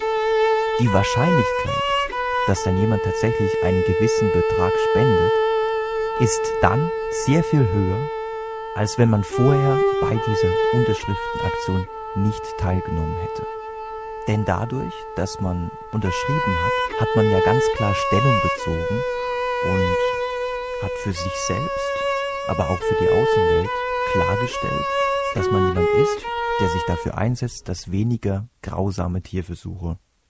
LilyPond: \new Staff \with { instrumentName = "violin" } { \time 4/4 \tempo 4 = 71 a'4 b'4 cis''8 b'8 a'4~ | a'1~ | a'2. g'4 | a'4 ais'4 a'2~ |
a'2. b'4 | a'4 cis''4 b'2~ | b'4 cis''2 a'4 | b'4 cis''4 fis'8 gis'8 ais'4 | }